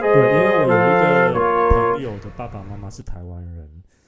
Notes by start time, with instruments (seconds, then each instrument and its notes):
0.00 tuba G#3, trombone G#4, horn C5, trumpet D#5
0.36 tuba F#3
0.66 tuba F3, trombone A4, trumpet F5
1.32 tuba A#3, trombone F4, horn A#4, trumpet C#5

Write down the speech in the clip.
对，因为我有一个朋友的爸爸妈妈是台湾人，